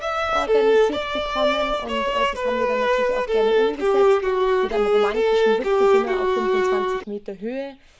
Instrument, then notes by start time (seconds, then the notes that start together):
violin
0.00 E5
0.46 A4
0.92 D5
1.87 C#5
2.34 B4
3.26 A4
3.79 G4
4.22 F#4
4.71 G#4
5.14 A4
5.63 G4
6.07 F#4